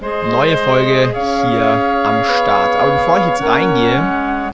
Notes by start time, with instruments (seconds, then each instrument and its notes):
0.00 bassoon G#3, clarinet G#4, oboe C5, flute D#5
1.13 bassoon C#4, oboe C#5, flute F5
2.25 bassoon B3
3.38 bassoon A#3, clarinet C#4, flute F#5
3.95 bassoon G#3